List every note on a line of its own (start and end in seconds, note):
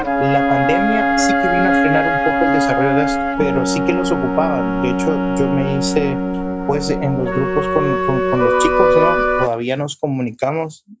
0.00 1.11 C#3
0.00 7.27 C#4
0.00 3.36 G#4
0.00 3.36 F5
1.16 2.26 C#4
2.26 3.37 C#3
3.36 8.37 F#3
3.36 8.36 A#4
3.36 7.25 F#5
7.25 9.47 F#4
7.25 8.35 C#5
8.35 9.47 B3
8.35 9.47 B4
8.35 9.46 D5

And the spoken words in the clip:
la pandemia sí que vino a frenar un poco el desarrollo de esto, pero sí que los ocupaban. De hecho, yo me hice pues en los grupos con, con, los chicos, ¿no? Todavía nos comunicamos.